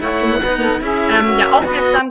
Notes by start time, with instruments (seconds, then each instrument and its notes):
0.00 cello A3 E4, saxophone C#5, oboe F#5
0.41 cello B3 D#4, saxophone B4
0.60 saxophone A4
0.80 cello C#4 E4, saxophone G#4, oboe E5
1.21 cello A#3 C#4, saxophone F#4
1.62 cello B3 F#4, saxophone B4, oboe D#5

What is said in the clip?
dafür nutzen, ähm, ja aufmerksam